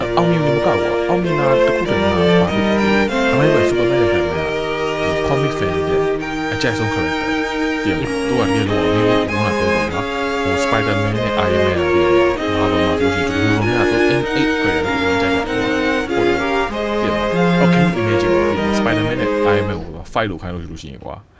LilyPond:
<<
  \new Staff \with { instrumentName = "violin" } { \time 4/4 \tempo 4 = 97 d''2 c''4 d''4 | dis''8 g''8 f''8 dis''8 d''4 dis''4~ | dis''2 g''2~ | g''4 ais''4 dis''4 gis''4 |
f''2 dis''4 cis''4 | dis''4 f''8 fis''8 gis''4 fis''4 | f''4 fis''4 f''4 dis''4 | f''4 cis''4 dis''4 c''4 | }
  \new Staff \with { instrumentName = "violin" } { \time 4/4 ais'2 c''4 ais'8 a'8 | ais'4 c''4 ais'2~ | ais'4 g'4 ais'2~ | ais'2 gis'4 c''4 |
cis''2 c''4 ais'4 | gis'2 ais'2~ | ais'2 gis'8 ais'8 c''4~ | c''4 ais'2 gis'4 | }
  \new Staff \with { instrumentName = "viola" } { \time 4/4 f'1 | dis'8 d'8 c'8 f'4. g'4~ | g'2 dis'2~ | dis'4 cis'4 dis'4 gis'4~ |
gis'2~ gis'8 fis'8 f'4 | dis'4 cis'8 dis'8 f'4 dis'4 | cis'4 dis'4 f'8 g'8 gis'4~ | gis'4 f'4 dis'2 | }
  \new Staff \with { instrumentName = "cello" } { \time 4/4 ais,4 ais4 a4 g8 f8 | g4 a4 ais4 dis4~ | dis2. dis'4~ | dis'4 ais4 c'4 gis4 |
cis'2 gis4 ais4 | c'4 cis'4 d'4 dis'4 | ais4 c'4 cis'4 gis4 | f4 ais8 gis8 g8 dis8 gis4 | }
>>